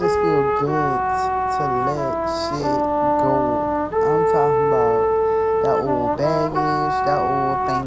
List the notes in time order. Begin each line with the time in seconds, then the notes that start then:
0.00 G#4
0.66 F#4
1.95 E4
2.61 D4
3.91 A4
5.85 D4
6.18 E4
6.54 F#4